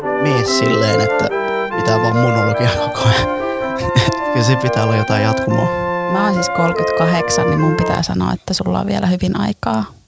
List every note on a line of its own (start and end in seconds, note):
0.00 0.44 B3
0.00 0.43 D4
0.00 0.84 G4
0.00 0.47 D5
0.46 0.87 C4
0.46 1.08 C4
0.46 0.87 E5
0.87 1.27 A3
0.87 1.29 C5
0.87 1.29 F5
1.08 1.29 D4
1.27 1.69 G3
1.27 1.69 E4
1.27 1.70 A#4
1.27 1.71 G5
1.69 2.11 F3
1.69 2.53 F4
1.69 2.12 A4
1.69 2.13 A5
2.11 2.95 A#3
2.11 2.95 D5
2.11 2.53 F5
2.53 2.74 E4
2.53 3.79 G5
2.74 2.95 D4
2.95 3.17 C4
2.95 3.17 E4
2.95 4.19 C5
3.17 3.38 D4
3.17 3.38 F4
3.39 3.60 E4
3.39 3.60 G4
3.60 3.80 C4
3.60 3.81 E4
3.80 4.01 F4
3.80 5.07 F4
3.80 4.64 A5
4.03 4.23 E4
4.19 4.44 D4
4.19 5.03 D5
4.45 4.65 C4
4.64 5.06 A#3
4.64 5.48 G5
5.06 5.48 C4
5.06 5.49 E4
5.06 6.55 C5
5.49 6.33 F3
5.49 7.78 F4
5.49 6.33 A5
6.34 6.71 C#4
6.34 6.75 F5
6.55 6.75 A#4
6.71 7.13 A3
6.71 7.17 C5
6.71 7.17 D#5
7.15 7.57 A#3
7.15 7.56 A#4
7.15 7.58 D5
7.56 7.99 F3
7.56 7.98 A4
7.56 7.99 C5
7.78 7.99 D#4